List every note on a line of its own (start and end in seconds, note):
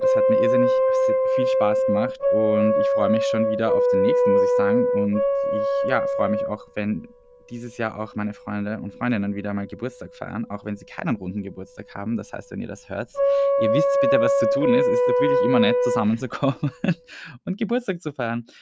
0.00 2.20 C5
2.20 3.65 C#5
3.65 5.11 B4
5.12 6.56 C#5
6.56 13.14 B4
13.14 14.61 C#5
14.61 16.07 B4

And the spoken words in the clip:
Das hat mir irrsinnig viel Spaß gemacht und ich freue mich schon wieder auf den nächsten, muss ich sagen. Und ich, ja, freue mich auch, wenn dieses Jahr auch meine Freunde und Freundinnen wieder mal Geburtstag feiern, auch wenn sie keinen runden Geburtstag haben. Das heißt, wenn ihr das hört, ihr wisst bitte, was zu tun ist. Ist doch wirklich immer nett, zusammenzukommen und Geburtstag zu feiern.